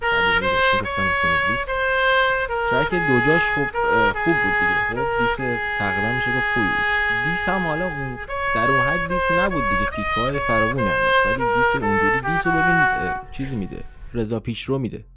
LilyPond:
\new Staff \with { instrumentName = "oboe" } { \time 4/4 \tempo 4 = 145 ais'4 c''4 cis''2 | c''2 ais'4 gis'4~ | gis'4 ais'4 gis'2 | ais'4 gis'2.~ |
gis'1 | cis''2 c''4 cis''4 | dis''4 cis''4 c''4. ais'8~ | ais'8 a'4 g'8 fis'2 | }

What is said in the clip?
قدیمی بهش می‌گفتن حسین ابلیس. ترک دوجاش خب خوب بود دیگه. خب دیس تقریبا میشه گفت خوبی بود. دیس هم حالا اون در اون حد دیس نبود دیگه. تیکه های فراوونی انداخت. ولی دیس اونجوری دیس رو ببین چیز میده. رضا پیش رو میده.